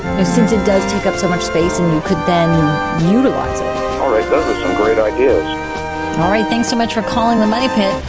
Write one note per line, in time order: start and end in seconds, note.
0.00 0.51 F3
0.00 1.00 C4
0.00 0.51 A4
0.00 2.00 F5
0.51 1.01 G3
0.51 1.01 A#4
1.00 1.99 A3
1.00 1.50 F4
1.00 2.01 C5
1.54 2.04 D#4
1.99 2.99 B3
1.99 3.01 D5
1.99 3.02 G5
2.06 3.02 D4
3.01 4.01 C4
3.01 4.02 G4
3.01 4.52 C5
3.01 4.02 D#5
4.01 5.01 D4
4.01 5.00 F4
4.01 5.02 F5
4.54 7.00 A#4
5.00 8.00 D#4
5.00 7.01 D#4
5.00 7.00 G5
7.00 8.01 C4
7.00 8.00 C5
7.00 8.00 A5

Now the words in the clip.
You know, since it does take up so much space, and you could then utilize it. All right, those are some great ideas. All right, thanks so much for calling the Money Pit.